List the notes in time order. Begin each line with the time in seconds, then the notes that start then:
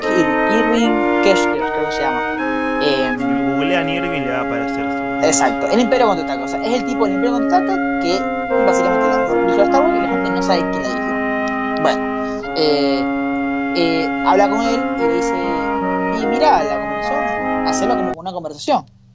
0.00 C4 D#4 A4 D#5
0.76 D4 A#4 F5
0.82 F4
1.56 D#4 F#5
2.36 C4 G#4 G#5
3.15 C#4 F5
4.76 C#3
6.91 C#4
7.35 D#5
7.71 F5
8.07 C4
8.48 A#3 C4 C5
8.84 A3
9.26 A#3 C#4 F4
9.67 G#3
10.07 F#3 A#4
10.46 D#5
10.84 G#3 C4 G#4
12.42 C#3 C#4 F5
14.20 C#4
14.63 C4
14.98 A#3 A#4
15.41 G#3
15.79 F#3 D#5
16.18 D#3 F#4 F5
16.41 F#5
16.56 G#3 G#4 D#5
16.99 A#3
17.36 G#2 C4
17.77 F#4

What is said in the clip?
que Irving, Irving Keschker, creo que se llama. Eh, si googlean Irving le va a aparecer. Exacto, el Imperio Contraataca, o sea, es el tipo del Imperio Contraataca que básicamente la mejor película de Star Wars y la gente no sabe quién la dirigió. Bueno, eh, habla con él y le dice, y mira, la conversación, hacerlo como una conversación.